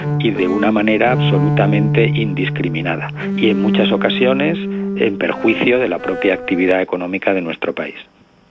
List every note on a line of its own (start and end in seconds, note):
0.00 0.35 D3
0.38 1.07 A3
1.07 3.18 D3
3.18 5.29 G3
5.29 5.98 C4
5.98 6.68 B3